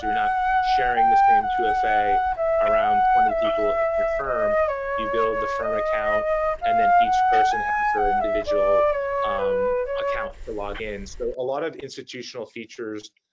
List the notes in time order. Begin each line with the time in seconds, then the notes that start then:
0.00 F#5
0.95 G5
1.41 F#5
2.36 E5
2.82 F#5
3.29 E5
4.25 D#5
4.68 C#5
5.62 D#5
6.61 F5
7.04 F#5
7.50 G#5
7.97 F#5
8.20 E5
8.46 D5
8.92 C#5
9.38 B4
9.85 C#5